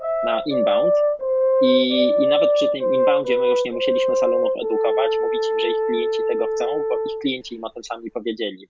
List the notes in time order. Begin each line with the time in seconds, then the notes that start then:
0.00 E5
0.50 D5
1.19 C5
1.89 D5
2.79 C5
3.23 B4
3.71 C5
4.61 A4